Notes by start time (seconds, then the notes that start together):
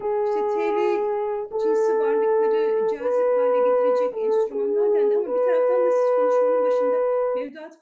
0.00 G#4
1.51 A4
3.00 B4
4.12 A4
4.51 G#4
5.26 B4